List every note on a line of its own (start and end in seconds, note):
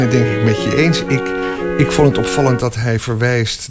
0.00 0.26 G#3
0.00 0.54 D#4
0.00 1.06 G#4
0.00 0.53 B4
0.26 0.53 F#3
0.53 1.05 F3
0.53 2.66 C#4
0.53 0.79 C#5
0.82 1.05 B4
1.05 1.57 F#3
1.05 1.57 F#4
1.05 1.57 A#4
1.57 2.11 F3
1.57 2.10 G#4
1.57 2.10 B4
2.10 2.65 F#3
2.10 2.63 F#4
2.10 2.62 A#4